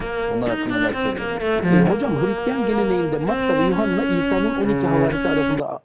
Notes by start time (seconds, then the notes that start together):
0.00 A#3
0.48 D#4
0.69 D4
0.93 C4
1.17 A#3
1.40 A3
1.63 F3
1.88 A#3
3.27 C4
3.72 C#4
4.64 C#3
5.11 C#4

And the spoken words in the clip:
bunlar hakkında neler söyleyebiliriz? E, İlgili hocam Hristiyan geleneğinde Matta ve Yuhanna İsa'nın 12 havarisi arasında